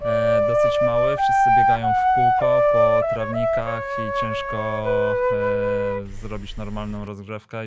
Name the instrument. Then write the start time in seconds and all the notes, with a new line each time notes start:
flute
0.00 D5
1.16 G5
1.80 F#5
2.40 D5
3.01 E5
3.17 C#5
3.33 E5
3.64 C#5
4.83 B4